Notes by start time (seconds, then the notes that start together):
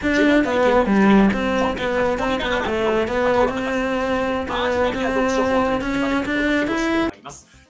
0.02 D4
0.44 B3
0.86 G3
1.33 C4
1.78 B3
2.18 C4
2.41 B3
2.66 A3
3.07 B3
3.48 C4
4.48 B3
4.94 C4
5.81 C#4
6.25 D4
6.67 E4